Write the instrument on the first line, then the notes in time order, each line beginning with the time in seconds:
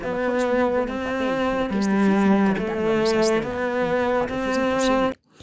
cello
0.03 B3
0.88 C4
1.69 G3
2.58 A3
3.42 B3
4.29 C4